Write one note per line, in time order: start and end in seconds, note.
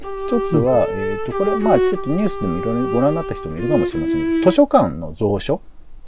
0.03 0.66 G4
0.66 1.31 A4
1.31 1.60 G4
1.60 1.93 F#4
1.94 3.57 G4
3.58 3.90 F4
3.92 4.57 E4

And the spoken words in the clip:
一つは、えーっと、これ、まあ、ちょっとニュースでもいろいろご覧になった人もいるかもしれませんけど、図書館の蔵書、